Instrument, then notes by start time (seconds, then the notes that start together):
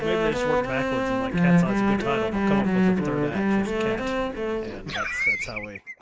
cello
0.00 A3
0.32 B3
0.64 C4
1.32 F3
1.66 G3
2.00 A3
2.32 G3
2.65 F#3
2.99 D3
3.34 G3
3.65 A3
3.98 C4
4.35 A3